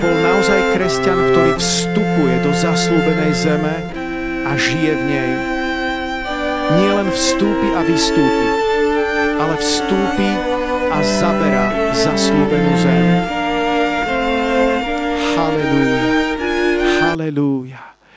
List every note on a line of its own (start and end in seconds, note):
0.00 0.80 C4
0.00 0.79 A4
0.00 6.24 C5
0.00 0.78 F5
0.79 1.55 C3
0.79 1.56 G4
0.79 1.58 E5
1.55 3.89 F3
1.55 3.90 A4
1.55 3.94 F5
3.92 6.26 C4
3.92 6.25 E4
3.92 7.78 G5
6.24 7.01 B3
6.24 7.02 D4
6.24 7.02 D5
7.01 7.79 C4
7.01 8.58 E4
7.01 7.41 C5
7.42 7.80 A#4
7.78 8.58 C#4
7.78 10.14 A4
7.78 8.95 A5
8.58 11.69 D4
8.58 9.76 D4
8.95 9.34 G5
9.38 10.93 F#5
9.77 10.15 C#4
10.14 10.92 B3
10.14 11.70 B4
10.92 11.70 G3
10.92 12.49 E5
11.71 12.11 A3
11.71 12.48 C#4
11.71 13.27 A4
12.11 12.50 G3
12.48 13.23 F3
12.48 13.26 D#4
12.48 15.57 F5
13.23 14.01 A#3
13.23 14.06 D4
13.23 14.05 A#4
14.04 14.81 A3
14.04 14.84 C4
14.04 14.81 C5
14.81 15.59 A#3
14.81 15.59 D4
14.81 17.15 A#4
15.57 16.37 D#4
15.57 16.38 D#4
15.57 16.35 G5
16.38 17.15 D4
16.38 17.15 F4
16.38 16.78 G#5
16.79 17.15 G5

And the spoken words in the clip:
bol naozaj kresťan, ktorý vstupuje do zaslúbenej zeme a žije v nej. Nie len vstúpi a vystúpi, ale vstúpi a zaberá zaslúbenú zem. Halelúja. Halelúja.